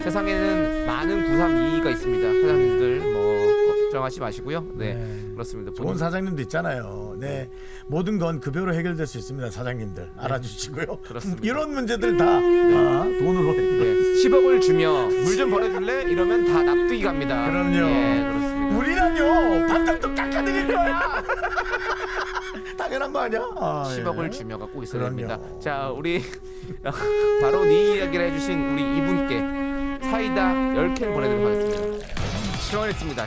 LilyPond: \new Staff \with { instrumentName = "viola" } { \time 4/4 \tempo 4 = 60 dis'4 e'4 fis'4 gis'4 | fis'1~ | fis'1 | f'4 fis'2. |
f'4 cis'2 e'4 | cis'4 fis'2.~ | fis'2. gis'4 | cis'2 c'4 gis4 | }